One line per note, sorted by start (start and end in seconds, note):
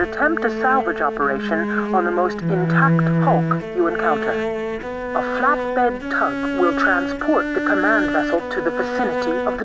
0.02 1.20 A3
1.20 2.40 G#3
2.40 3.60 E3
3.60 4.80 A3
4.82 6.01 B3
6.01 7.20 C#4
7.20 8.38 D4
8.38 9.58 B3